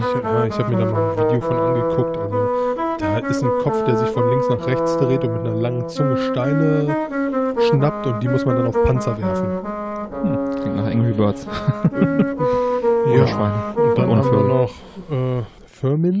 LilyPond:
\new Staff \with { instrumentName = "bassoon" } { \time 4/4 \tempo 4 = 131 b8 a8 gis8 fis8 e8 dis8 e4~ | e4 b4 e'8 dis'8 cis'8 b8 | a4 b4 e2~ | e4 c'4 cis'4 dis'8 cis'8 |
c'8 ais8 gis4 cis'8 c'8 ais8 gis8 | fis4 gis4 cis2~ | cis4 gis4 cis'4 b4 | ais4 gis4 ais8 fis8 b4 | }